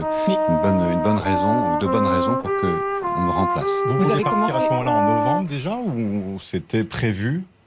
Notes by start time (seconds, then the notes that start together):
0.00 D#4
1.24 D4
1.83 C4
2.44 G4
3.02 F4
3.61 G4
4.21 F4
4.51 D#4
4.84 D4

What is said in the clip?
Mais- une bonne une bonne raison ou de bonnes raisons pour que on me remplace. Vous, Vous vouliez avez partir commencé- à ce moment-là en novembre déjà ou c'était prévu